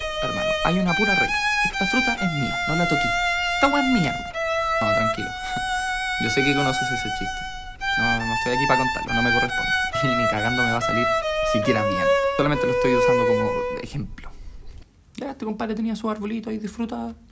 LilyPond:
\new Staff \with { instrumentName = "violin" } { \time 4/4 \tempo 4 = 139 dis''2 g''4 gis''4 | g''4 f''2.~ | f''2 e''2 | fis''1~ |
fis''2 g''4 a''4~ | a''4 g''4 fis''4 e''4 | fis''4 e''4 dis''4 cis''4~ | cis''4 b'2. | }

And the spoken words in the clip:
hermano, hay una pura regla. Esta fruta es mía, no la toquí. Esta agua es mía, hermano. No, tranquilo. Yo sé que conoces ese chiste. No, no estoy aquí para contarlo, no me corresponde. Y ni cagando me va a salir siquiera bien. Solamente lo estoy usando como ejemplo. Ya, este compadre tenía su arbolito ahí disfrutaba.